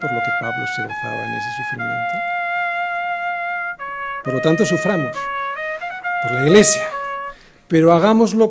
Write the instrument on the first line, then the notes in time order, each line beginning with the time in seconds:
trumpet
0.00 F5
0.42 F#5
0.88 G#5
1.78 F5
3.78 C#5
4.24 D#5
5.14 C#5
5.55 D#5
5.80 F5
5.90 F#5
6.03 F5
6.48 D#5
6.91 C#5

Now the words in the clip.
por lo que Pablo se gozaba en ese sufrimiento? Por lo tanto, suframos por la iglesia, pero hagámoslo